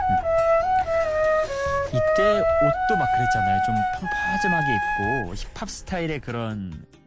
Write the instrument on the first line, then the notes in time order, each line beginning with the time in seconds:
flute
0.00 F#5
0.23 E5
0.62 F#5
0.85 E5
1.03 D#5
1.46 C#5
1.92 D#5
2.33 E5
2.73 F#5
4.03 G#5